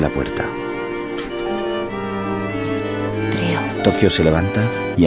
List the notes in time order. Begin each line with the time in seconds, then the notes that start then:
0.00 A#2 D4 F4 A#4
1.27 A#3 F4 A#4 D5
1.59 A3
1.87 G3 G4 E5
2.49 A3 C#4 A4
2.79 B3 D4
3.13 C#4 E4 G5
3.40 A3 C#4
3.73 D4 F#5
4.04 C#4
4.34 B3 B4 G5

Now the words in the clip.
la puerta. Río. Tokio se levanta y